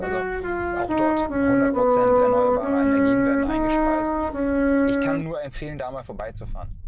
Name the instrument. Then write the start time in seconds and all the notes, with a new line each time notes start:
bassoon
0.00 F#4
0.42 F4
0.88 D#4
1.29 C#4
1.73 B3
2.60 C#4
3.47 D#4
4.32 C#4